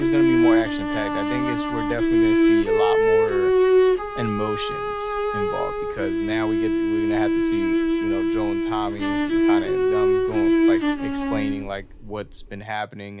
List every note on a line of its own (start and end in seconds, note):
0.00 0.64 E4
0.64 1.98 D4
1.98 2.64 E4
2.66 3.28 A4
3.28 3.95 F#4
3.97 5.97 G#4
5.98 8.98 E4
8.99 9.29 D4
9.29 9.63 E4
9.64 10.31 F#4
10.33 10.81 E4
10.81 10.96 D4
10.96 11.63 C#4